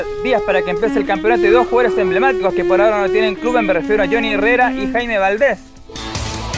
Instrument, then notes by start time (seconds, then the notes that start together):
viola
0.00 G#4
0.84 C#4
1.06 D#4
1.25 F4
1.66 F#4
2.49 F4
2.93 F#4
3.35 D#4
3.77 C#4
4.59 C4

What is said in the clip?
días para que empiece el campeonato dos jugadores emblemáticos que por ahora no tienen club, me refiero a Johnny Herrera y Jaime Valdés.